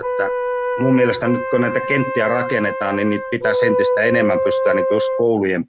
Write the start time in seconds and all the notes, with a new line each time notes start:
0.01 B4
1.22 C5
3.40 B4
4.02 C5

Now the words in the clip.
että mun mielestä nyt kun näitä kenttiä rakennetaan, niin niitä pitäisi entistä enemmän pystyä niin just koulujen